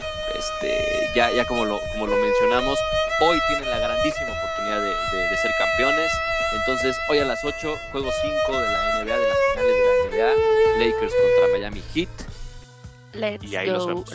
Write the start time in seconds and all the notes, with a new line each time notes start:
0.00 D#5
2.07 B4
2.58 D#5
3.09 E5
3.63 D#5
4.14 E5
8.03 D#5
8.51 E5
9.07 C#5
9.56 B4
10.11 A4
11.10 B4